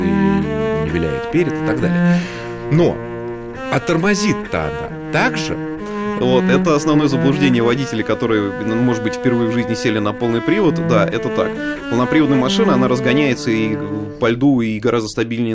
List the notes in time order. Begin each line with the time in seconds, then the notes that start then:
0.00 G3
0.42 A3
0.91 A#3
1.35 D#3
1.80 F3
2.22 A#2
3.56 C4
3.77 A#3
4.01 G#3
4.46 A#3
4.89 D#3
5.78 G#3
6.22 F#3
6.68 D#3
7.10 E3
7.32 F#3
7.55 G#3
7.75 A#3
7.99 B3
10.21 E4
10.67 E3
11.12 A3
11.56 D4
11.79 C#4
12.01 B3
12.23 A3
12.44 G3
12.88 A3
13.32 D3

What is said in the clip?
и не виляет перед и так далее. Но а тормозит-то она так же, Вот, это основное заблуждение водителей, которые, ну, может быть, впервые в жизни сели на полный привод. Да, это так. Полноприводная машина, она разгоняется и по льду, и гораздо стабильнее